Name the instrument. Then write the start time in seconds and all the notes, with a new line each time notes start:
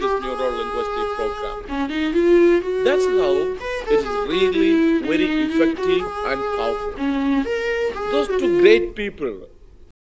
viola
0.00 G4
0.21 G#4
1.68 C#4
1.89 D#4
2.13 F4
2.61 F#4
3.60 B4
3.86 A4
4.04 G#4
4.31 F#4
4.53 E4
5.03 D#4
5.50 E4
5.77 F#4
5.98 G#4
6.97 C#4
7.44 A#4
7.94 G#4
8.29 F#4
8.41 F4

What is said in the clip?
as neuro-linguistic programming. That's how it is really very effective and powerful. Those two great people,